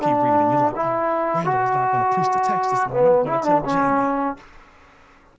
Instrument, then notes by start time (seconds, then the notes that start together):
trombone
0.00 D4
0.75 E4
1.45 F#4
2.90 B3
3.25 E4
3.43 D4
3.64 C#4